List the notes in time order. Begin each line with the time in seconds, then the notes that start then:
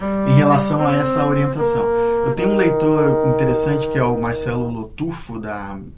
0.00 G3
0.77 C4
1.58 A#3
2.35 D#3